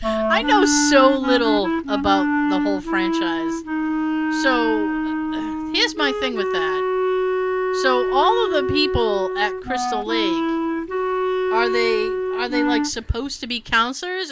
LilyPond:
\new Staff \with { instrumentName = "clarinet" } { \time 4/4 \tempo 4 = 149 a4 d'2 cis'8 d'8 | e'8 cis'8 d'2 e'4~ | e'4 dis'2.~ | dis'2~ dis'8. gis'4 fis'16~ |
fis'1~ | fis'1 | b4 e'2 fis'4~ | fis'2. d'4 | }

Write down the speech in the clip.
I know so little about the whole franchise. So, uh, here's my thing with that. So, all of the people at Crystal Lake are they are they like supposed to be counselors